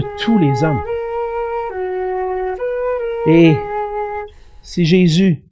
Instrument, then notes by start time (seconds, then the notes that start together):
flute
0.00 G#4
0.85 A#4
1.70 F#4
2.58 B4
2.99 A#4
3.42 G#4